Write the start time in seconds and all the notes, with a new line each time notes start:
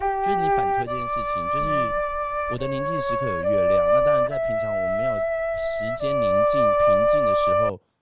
0.00 G4
0.86 D5
2.58 C#5
3.43 D5
4.29 E5
5.99 D5